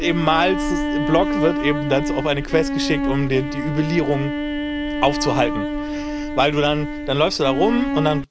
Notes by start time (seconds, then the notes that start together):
0.00 D4
2.49 C#4
3.32 D4
7.39 C#4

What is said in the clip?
eben Miles Block wird eben dann auf eine Quest geschickt, um die, die Übelierung aufzuhalten. Weil du dann, dann läufst du da rum und dann